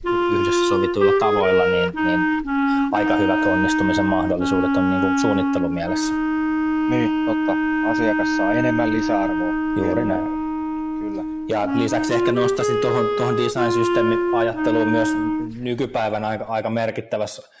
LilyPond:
\new Staff \with { instrumentName = "clarinet" } { \time 4/4 \tempo 4 = 124 f'2 g'8 gis'8 ais'4 | dis'4 cis'4 dis'2~ | dis'4 cis'2. | dis'1~ |
dis'1~ | dis'1 | cis'8 dis'8 f'8 g'8 gis'2 | f'2 dis'2 | }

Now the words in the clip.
yhdessä sovituilla tavoilla, niin, niin aika hyvät onnistumisen mahdollisuudet on niin kuin suunnittelumielessä. Niin, totta. Asiakas saa enemmän lisäarvoa. Juuri näin. Kyllä. Ja lisäksi ehkä nostaisin tuohon, tuohon design-systeemi-ajatteluun myös nykypäivän aika, aika merkittävässä